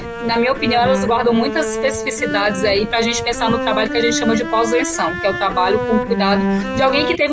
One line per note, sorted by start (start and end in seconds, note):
0.00 0.55 A#3
0.57 0.81 A3
0.81 1.08 G3
1.08 2.18 A3
2.18 2.46 D4
2.47 2.74 C4
2.78 3.33 A#3
3.33 3.87 C4
3.87 4.41 D4
4.41 4.94 E4
4.94 5.49 F4
5.52 6.06 B3
6.06 6.61 G3
6.62 6.88 C4
6.88 7.15 B3